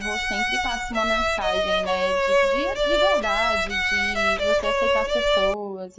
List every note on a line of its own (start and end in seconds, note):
0.00 0.92 F#5
0.94 1.40 E5
1.41 1.85 D#5
1.85 2.75 C#5
2.75 3.21 D5
3.22 3.68 E5
3.69 4.15 F#5
4.15 4.38 E5
4.38 4.61 D5
4.63 5.08 C#5
5.08 5.54 D5